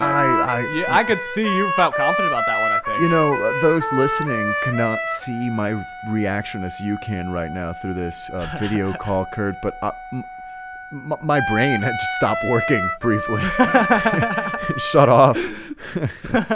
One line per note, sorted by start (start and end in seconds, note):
0.00 0.47 E4
0.47 1.41 B4
1.43 1.90 C#5
1.91 2.35 D5
2.35 2.82 E5
2.83 3.31 C#5
3.31 3.78 B4
3.79 4.25 A4
4.25 4.72 D5
4.72 5.19 E5
5.19 11.34 F#5
11.34 11.80 G5
11.80 12.27 F#5
12.27 12.97 E5
13.01 15.14 D5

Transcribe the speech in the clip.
it? I, I, yeah, I could see you felt confident about that one, I think. You know, uh, those listening cannot see my reaction as you can right now through this uh, video call, Kurt, but uh, m- my brain had just stopped working briefly. Shut off.